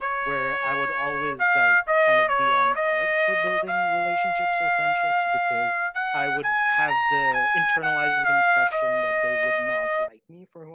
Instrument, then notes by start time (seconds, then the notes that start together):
trumpet
0.00 C#5
1.38 F5
1.86 D#5
2.28 C#5
2.75 D#5
3.67 F5
5.94 F#5
6.42 G#5
6.88 A#5
7.33 G#5
7.82 F#5
8.24 F5
8.71 D#5